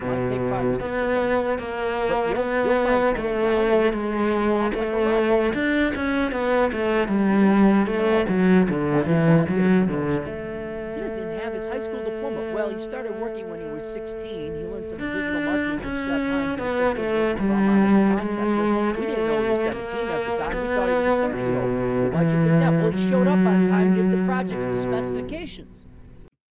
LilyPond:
\new Staff \with { instrumentName = "cello" } { \time 4/4 \tempo 4 = 76 b,4 b4 ais4 b4 | a4 gis4 a4 d'8 cis'8 | b8 a8 g4 a8 fis8 d8 e8 | fis8 d8 a2.~ |
a2. d'4 | cis'4 b8 a8 g4 gis4 | a4 ais4 b4 b,4 | e4 fis2 b,4 | }